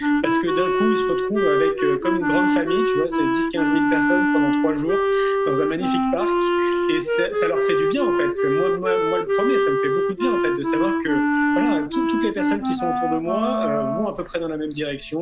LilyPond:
\new Staff \with { instrumentName = "clarinet" } { \time 4/4 \tempo 4 = 136 d'8 e'8 fis'2 g'4 | fis'8 e'8 d'4 fis'4 e'4 | d'2. g'4~ | g'4 c'4 f'2 |
ais'8 gis'8 g'4 f'4 g'4 | a'4 g'2 f'4 | e'4 d'2 e'4 | d'8 c'8 b4 a2 | }